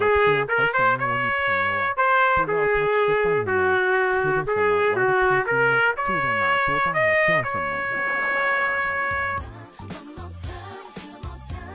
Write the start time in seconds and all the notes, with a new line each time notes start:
0.00 G#4
0.48 A#4
0.73 C5
0.99 C#5
1.97 C5
2.47 G#4
3.46 F#4
4.46 G#4
4.96 F#4
5.45 A#4
5.96 C#5
6.93 D#5
7.43 C#5